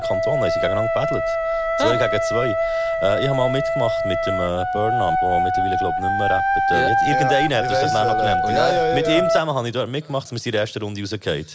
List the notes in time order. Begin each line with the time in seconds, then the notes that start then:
0.00 E5
4.51 F#5
6.00 G5
7.51 F#5
9.02 E5